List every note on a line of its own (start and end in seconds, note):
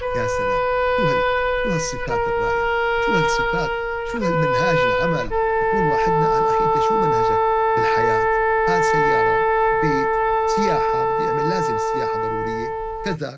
0.00 2.09 B4
2.09 4.19 A#4
4.20 5.25 B4
5.30 13.17 A4